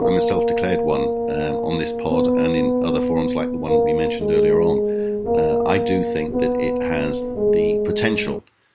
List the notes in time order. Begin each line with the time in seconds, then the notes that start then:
0.00 A#3
2.09 B3
3.67 A#3
4.19 G#3
5.25 A#3
6.33 B3
7.35 G#3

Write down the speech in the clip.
I'm a self declared one um, on this pod and in other forums like the one we mentioned earlier on. Uh, I do think that it has the potential